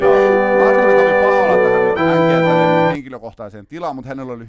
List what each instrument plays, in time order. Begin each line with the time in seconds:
0.00 tuba G3, trombone B3, horn G4, trumpet D5
1.47 tuba F#3, horn A4
1.95 tuba E3, trombone E4, horn B4, trumpet G5
2.44 trombone D4